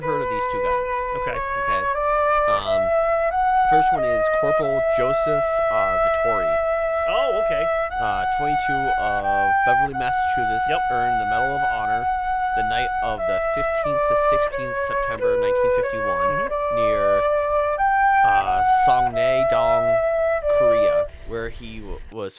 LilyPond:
\new Staff \with { instrumentName = "flute" } { \time 4/4 \tempo 4 = 91 b'2 cis''4 d''4 | e''4 fis''4 dis''4 e''4~ | e''1 | fis''2 g''4 fis''4~ |
fis''1 | e''4 d''4 cis''4 b'4 | cis''4 d''2 g''4 | fis''4 e''2 d''4 | }